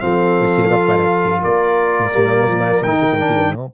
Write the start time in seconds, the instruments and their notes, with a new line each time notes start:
0.00 tuba F3, trombone C4, horn A4, trumpet F5
0.70 trombone F4
1.40 tuba A#3, horn A#4, trumpet D5
2.11 tuba G3, trombone A#3
2.47 tuba F3
2.83 tuba D#3, trombone D#4, trumpet G5
3.18 trombone D4